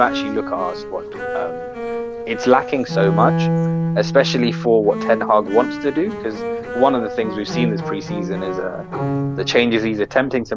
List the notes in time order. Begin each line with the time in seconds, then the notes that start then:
0.00 C#4
0.56 G#3
1.17 B3
1.74 A#3
2.32 B3
2.88 E3
4.89 A3
5.48 D4
6.06 G#3
6.35 A#3
6.65 B3
7.21 F#3
7.52 E3
7.79 D#3
8.07 F3
8.35 F#3
8.95 C#3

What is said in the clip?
actually look at our squad, um, it's lacking so much especially for what Ten Hag wants to do. Because one of the things we've seen this preseason is uh, the changes he's attempting to